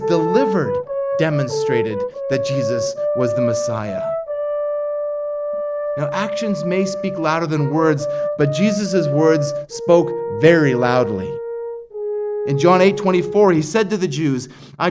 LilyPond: \new Staff \with { instrumentName = "horn" } { \time 4/4 \tempo 4 = 141 a'4. b'8 cis''4 d''8 a'8~ | a'8 b'8 cis''2 d''4~ | d''4 e''4 d''2~ | d''1~ |
d''4.~ d''16 ais'8 c''8 d''4 dis''16~ | dis''8. d''2 ais'4~ ais'16~ | ais'1 | gis'1 | }